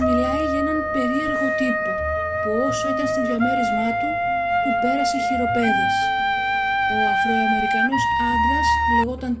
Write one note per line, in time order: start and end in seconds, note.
0.00 3.39 D#5
3.39 5.62 F5
5.62 7.89 G5
7.91 9.04 A#5